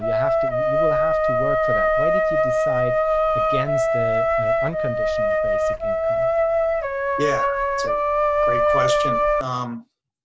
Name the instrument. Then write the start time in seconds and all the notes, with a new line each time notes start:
flute
0.00 E5
0.49 D#5
3.65 E5
4.70 D#5
5.79 E5
6.82 C#5
7.86 D5